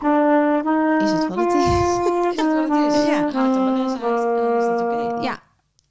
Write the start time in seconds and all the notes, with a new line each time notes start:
0.02 D4
0.63 D#4
1.34 F4
2.34 D#4
2.67 D4
3.32 C4
3.98 A#3